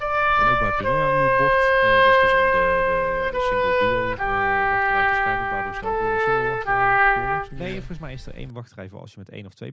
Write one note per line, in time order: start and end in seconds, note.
0.00 0.83 D5
0.83 3.33 C5
3.33 4.16 B4
4.17 5.83 G4
5.83 6.65 A4
6.65 7.48 G4